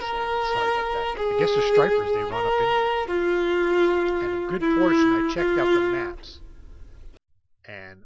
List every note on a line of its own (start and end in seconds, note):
0.00 1.15 A#4
1.16 2.31 G#4
2.31 3.07 A#4
3.07 4.59 F4
4.59 5.36 E4
5.36 6.13 F4